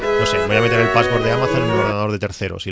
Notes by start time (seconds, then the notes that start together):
0.00 G#3 G#4 B4 E5
0.49 A#3 F#4 C#5 F#5
0.74 E5
0.96 B3 D#5
1.20 G#3 G#4 B4
1.45 E3 C#5
1.67 F#3 F#4 A#4
1.83 E4